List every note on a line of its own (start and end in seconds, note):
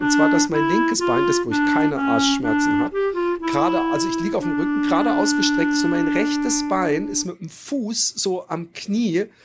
0.00 0.48 D4
0.50 0.97 E4
0.97 1.45 F4
1.48 1.93 D4
1.93 2.40 C#4
2.40 2.89 D4
2.91 3.13 G4
3.13 3.37 F4
3.39 4.36 E4
4.38 7.26 D4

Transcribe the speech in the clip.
Und zwar, dass mein linkes Bein, das wo ich keine Arschschmerzen habe, gerade, also ich liege auf dem Rücken, gerade ausgestreckt ist und mein rechtes Bein ist mit dem Fuß so am Knie.